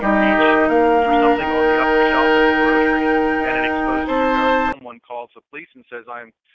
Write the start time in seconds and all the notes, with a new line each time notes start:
0.00 G3 D#4 G4 D#5
0.36 D#3
0.68 A#3 A#4 F5
1.05 D4
1.37 D#3 D#4 G5
3.37 D#4
4.07 C4 C5 A5